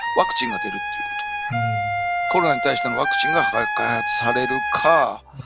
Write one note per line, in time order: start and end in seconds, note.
0.00 0.50 A#5
0.50 1.50 G#5
1.51 3.03 F5
3.03 3.53 G5
3.53 5.04 G#5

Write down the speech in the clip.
ワクチンが出るっていうこと。うん。コロナに対してのワクチンが開発されるか、